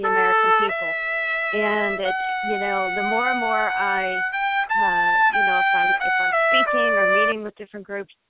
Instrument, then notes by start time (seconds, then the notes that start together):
trumpet
0.03 A4
0.68 E5
2.03 F#5
4.32 G5
4.69 A5
5.32 G5
6.00 F#5
6.32 E5
6.66 D5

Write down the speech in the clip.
the American people. And it you know, the more and more I uh you know if i'm if i'm speaking or meeting with different groups